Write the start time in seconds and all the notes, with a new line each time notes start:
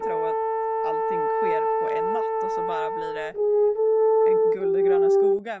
0.00 A4
3.34 G#4
3.75 A4
4.59 G4